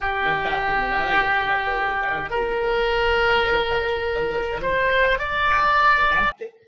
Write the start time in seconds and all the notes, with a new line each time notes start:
0.01 G4
2.30 A#4
4.62 C5
5.18 D5